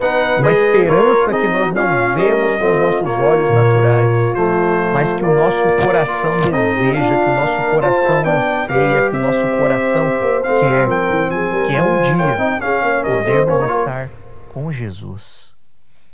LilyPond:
<<
  \new Staff \with { instrumentName = "trumpet" } { \time 4/4 \tempo 4 = 138 fis''4 dis''4 cis''4 dis''4 | f''4 dis''2 cis''4~ | cis''2 c''2 | d''2. dis''4 |
f''2 a''4 g''4 | f''4 e''2. | f''4 g''4 gis''2 | g''4 f''4 dis''4 cis''4 | }
  \new Staff \with { instrumentName = "horn" } { \time 4/4 b'2 ais'4 gis'8 fis'8 | f'4 ais'4 f'2~ | f'1~ | f'2 ais'4 a'8 g'8 |
f'4 ais'4 c''4 d''4 | b'4 c''2.~ | c''4 ais'4 gis'8 ais'8 c''4 | cis''8 dis''8 gis'8 cis''8 ais'8 c''4 ais'8 | }
  \new Staff \with { instrumentName = "trombone" } { \time 4/4 dis'4 gis'4 f'4 dis'4 | cis'2 c'4 ais4~ | ais2 a2 | ais2 f'4 dis'4 |
d'2 f'8 e'8 d'4 | g'1 | c'2. f'4~ | f'8 dis'8 cis'4. c'8 cis'16 dis'16 f'8 | }
  \new Staff \with { instrumentName = "tuba" } { \time 4/4 b4 gis4 ais4 c'4 | cis'4 g4 a4 ais4 | ais,2 f2 | ais2. c'4 |
d'4 ais4 f'4 b4 | g4 c'2~ c'8 ais8 | a8 g8 f8 e8 f8 g8 f4 | ais8 c'8 cis'8 ais8 g8 a8 ais4 | }
>>